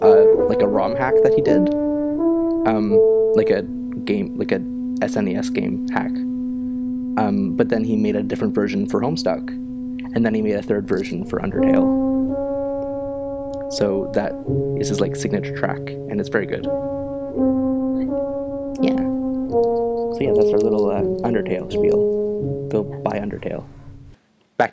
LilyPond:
\new Staff \with { instrumentName = "tuba" } { \time 4/4 \tempo 4 = 83 a8 b8 cis'8 a8 d'4 e'4 | a4 b2.~ | b1~ | b1 |
c'4 cis'2. | cis2. cis'4 | c'4 cis'4 c'4 ais4 | gis4 fis4 gis4 cis4 | }